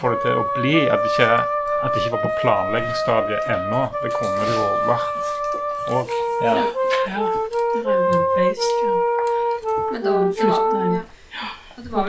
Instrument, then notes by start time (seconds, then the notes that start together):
saxophone
0.00 C#5
0.71 D5
2.10 D#5
3.90 D5
6.05 A#4
6.73 C5
7.14 A4
7.48 A#4
7.83 C5
8.55 A#4
9.60 A4
9.98 G4
10.34 A4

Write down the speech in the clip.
får det til å bli, at det ikke, at det ikke var på planleggingsstadiet ennå, det kunne det jo vært òg. Ja. Ja, det var jo den basecamp. Men da, det var, inn. ja. Og det var Og